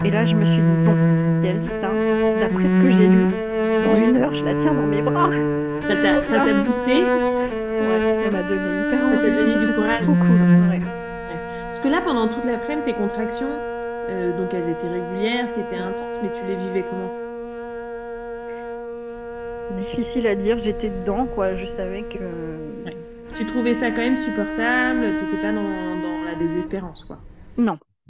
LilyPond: \new Staff \with { instrumentName = "cello" } { \time 4/4 \tempo 4 = 72 e2 a4 fis4 | a4 d2 d'8 cis'8 | b4 a4 d'2 | f4 ais2.~ |
ais1~ | ais1~ | ais1 | dis'1 | }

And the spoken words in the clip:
Et là, je me suis dit, bon, si elle dit ça, d'après ce que j'ai lu, dans une heure, je la tiens dans mes bras. Ça t'a ça t'a boosté, Ouais, ça m'a donné hyper ça envie. t'a Je donné du courage. trop cool. Ouais. Ouais. Parce que là, pendant toute l'après-midi, tes contractions, euh, donc elles étaient régulières, c'était intense, mais tu les vivais comment? Difficile à dire, j'étais dedans, quoi. Je savais que... Ouais. Tu trouvais ça quand même supportable, t'étais pas dans, dans la désespérance, quoi? Non,